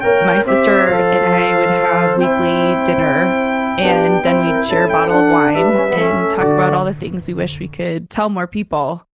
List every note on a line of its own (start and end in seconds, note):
0.00 0.45 A#3
0.00 0.45 A#4
0.00 0.45 C#5
0.00 0.43 G5
0.45 0.88 C4
0.45 0.89 G4
0.45 3.79 C5
0.45 0.86 E5
0.86 2.15 F3
0.86 2.19 A4
0.86 2.16 F5
2.15 3.77 C4
2.15 4.68 G5
2.22 3.80 E4
3.80 4.24 B3
3.80 4.23 D4
3.80 4.23 G4
4.23 4.67 C4
4.23 5.09 E4
4.23 4.45 C5
4.45 4.67 A#4
4.68 5.11 C#4
4.68 5.54 A4
4.68 4.89 A5
4.89 5.09 G5
5.09 5.74 D4
5.09 5.54 D4
5.09 5.52 F#5
5.54 5.95 G3
5.54 5.96 B4
5.54 6.39 E5
5.76 5.87 C#4
5.87 5.98 B3
5.95 6.38 A3
5.95 6.40 C#4
5.95 6.82 A4
6.39 6.82 D3
6.39 6.84 F#4
6.39 6.82 D5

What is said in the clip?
My sister and I would have weekly dinner and then we'd share a bottle of wine and talk about all the things we wish we could tell more people.